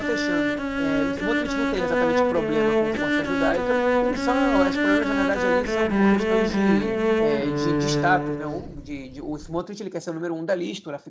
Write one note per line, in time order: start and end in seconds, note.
0.00 0.58 D4
0.58 1.17 C#4
1.19 1.45 D4
1.45 1.75 C#4
1.77 2.35 B3
2.35 2.94 A3
2.96 3.25 D4
3.25 3.54 C#4
3.55 4.14 B3
4.15 4.74 C#4
4.74 5.03 D4
5.03 5.32 C#4
5.34 5.64 B3
5.66 5.90 A3
5.90 6.19 G3
6.19 6.49 A3
6.52 6.80 G3
6.80 7.40 A3
7.40 8.58 D3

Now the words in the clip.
fechando. É, o Smotrich não tem exatamente problema com Força Judaica, ele só, os problemas na verdade ali são por questões de, é, de, de, status, né? O, de, de, o Smotrich ele quer ser o número um da lista, o Rafi